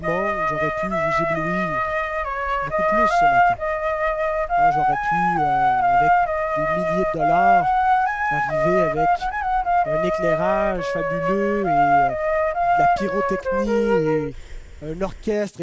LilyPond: \new Staff \with { instrumentName = "flute" } { \time 4/4 \tempo 4 = 134 dis''2 e''4 dis''4~ | dis''4 cis''4 dis''4 f''4 | dis''2 f''8 fis''8 gis''4 | fis''4 f''4 dis''2 |
f''4 fis''4 gis''4 dis''4 | f''8 fis''16 gis''16 fis''8 f''8 dis''2 | cis''2 f''4 dis''4 | f''4 cis''4 c''8 ais'4. | }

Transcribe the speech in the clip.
monde, j'aurais pu vous éblouir beaucoup plus ce matin. Hein, j'aurais pu, euh, avec des milliers de dollars, arriver avec un éclairage fabuleux et euh, de la pyrotechnie et un orchestre